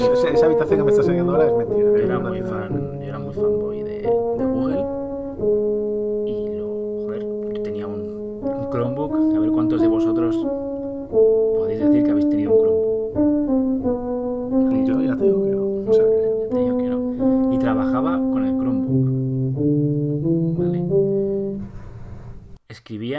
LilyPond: \new Staff \with { instrumentName = "tuba" } { \time 4/4 \tempo 4 = 89 b8 ais8 gis8 f8 ais8 gis8 fis4 | cis4 gis4 ais8 c'8 cis'4 | gis1~ | gis8 cis'4 dis'4 e'4 cis'8~ |
cis'8 a4 d'4 a4 d'8 | c'8 b4 c'4 g4 a8~ | a8 b4 c'2~ c'8 | c4 d4 e8 f8 g4 | }